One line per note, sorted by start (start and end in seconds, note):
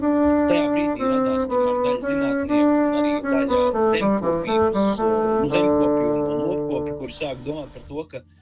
0.00 0.98 D4
0.98 1.48 C4
1.48 1.98 B3
2.01 2.47 C#4
2.47 3.22 D4
3.22 3.47 C#4
3.47 3.72 B3
3.72 3.97 A3
4.00 4.21 G3
4.21 4.46 E3
4.46 4.71 A3
4.73 4.96 G3
4.96 5.46 A3
5.49 6.99 D3